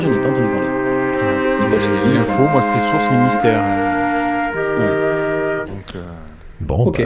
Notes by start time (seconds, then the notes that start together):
0.00 C3 D#4 G4 C5
1.14 C4
1.73 A#3
2.26 G#3 C5 F5
3.39 A#3 D4 A#4
4.53 D#3 G4 D#5